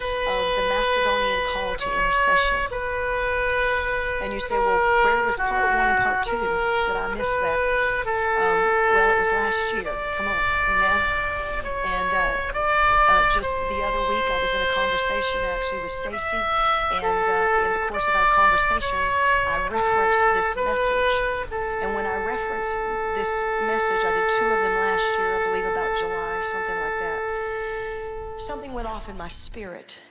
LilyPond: \new Staff \with { instrumentName = "oboe" } { \time 4/4 \tempo 4 = 67 b'2 cis''4 b'4~ | b'4 ais'4 fis'4 ais'4 | b'4 a'2 d''4~ | d''4 cis''4 d''4 c''4~ |
c''2 e''4 a'4 | d''4 cis''4 a'4 b'4 | a'1~ | a'1 | }